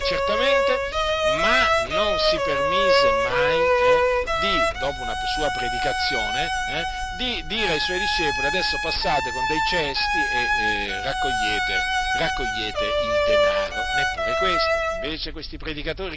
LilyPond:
\new Staff \with { instrumentName = "violin" } { \time 4/4 \tempo 4 = 127 cis''2 dis''4 e''4 | dis''4 cis''2 b'4~ | b'4 e''4 fis''2~ | fis''1 |
gis''2. a''4~ | a''4 gis''2 fis''4~ | fis''2. d''4~ | d''4 fis''4 e''2 | }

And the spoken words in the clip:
certamente, ma non si permise mai eh, di, dopo una sua predicazione, eh, di dire ai suoi discepoli adesso passate con dei cesti e eh, raccogliete, raccogliete il denaro. Neppure questo. Invece questi predicatori